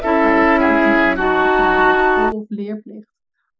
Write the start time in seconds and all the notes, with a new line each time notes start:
0.00 C#4 E4 A4 E5
0.59 G#4
1.15 D#4 F#4 A5